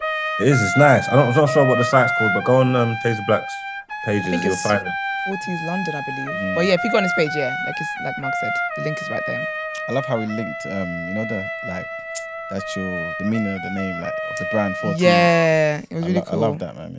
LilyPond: \new Staff \with { instrumentName = "trumpet" } { \time 4/4 \tempo 4 = 124 dis''4 f''4 g''4 dis''4 | f''4 g''2. | gis''2 g''4 gis''4~ | gis''4 dis''4 f''4 fis''4 |
gis''8 fis''8 f''4 dis''2~ | dis''4 f''16 e''2~ e''8.~ | e''2 dis''4. e''8 | fis''8 e''8 dis''2 cis''4 | }